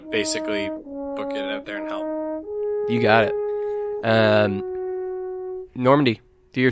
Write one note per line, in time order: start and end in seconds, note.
0.00 0.81 D#4
0.83 1.63 C#4
1.63 2.43 D#4
2.43 4.05 G#4
4.06 5.68 F#4